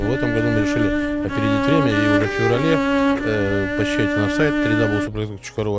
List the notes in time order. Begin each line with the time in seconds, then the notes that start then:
0.00 D4
1.29 C#4
1.90 D4
2.23 G4
2.53 C#4
3.19 D4